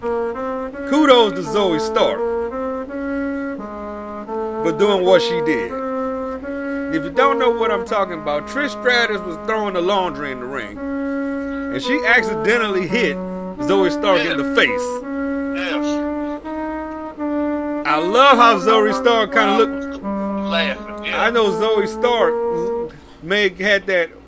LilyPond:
\new Staff \with { instrumentName = "bassoon" } { \time 4/4 \tempo 4 = 84 ais8 c'8 cis'4 a4 ais8 c'8 | cis'4 gis4 a4 ais4 | c'4 cis'4 ais4 gis4~ | gis2. cis'4~ |
cis'8 b8 a8 gis8 fis4 d'4 | cis'8 b8 cis'4 d'4 dis'4 | d'4 dis'8 cis'8 c'4 cis'4 | g4 gis4 a4 ais4 | }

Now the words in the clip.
kudos to Zoey Stark for doing what she did. If you don't know what I'm talking about, Trish Stratus was throwing the laundry in the ring, and she accidentally hit Zoey Stark in the face. Yes. I love how Zoey Stark kind of looked. Laughing. Yeah. I know Zoey Stark made had that